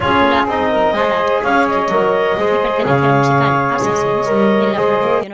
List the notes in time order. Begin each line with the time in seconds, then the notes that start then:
0.00 C#4 F4 G#4 C#5
0.46 C4 D#4 D#5
0.70 A#4
0.93 G#3 G#4 C5
1.42 C#4 C#5 F5
1.68 D#5
1.87 F#3 A#4
2.37 G#3 G#4 C5
2.85 C#3 C#5 F5
3.82 G#3 D#5
4.26 G3 A#4
4.75 G#3 G#4 C5
5.00 A#3